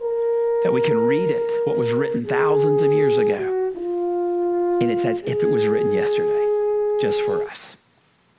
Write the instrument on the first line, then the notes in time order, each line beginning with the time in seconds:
horn
0.00 A#4
2.24 G#4
3.36 F#4
3.75 F4
5.23 G#4